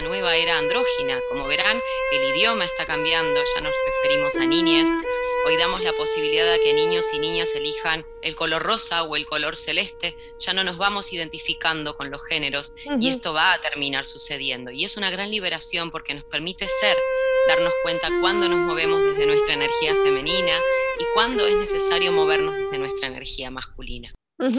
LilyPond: \new Staff \with { instrumentName = "violin" } { \time 4/4 \tempo 4 = 83 b'2 c''2 | b'4 c''4 e'4 b'4 | a'2. ais'4~ | ais'1~ |
ais'1~ | ais'2. c''4~ | c''4 f'4 g'8 gis'8 ais'8 g'8 | c''4 ais'8 gis'8 g'2 | }